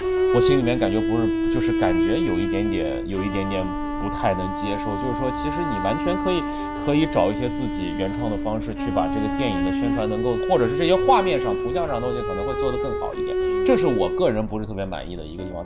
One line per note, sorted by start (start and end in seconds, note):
0.00 0.61 F#4
0.61 3.11 E4
3.16 8.76 D4
8.76 9.99 C#4
9.99 11.86 F#4
11.87 13.12 G#4
13.13 14.38 F#4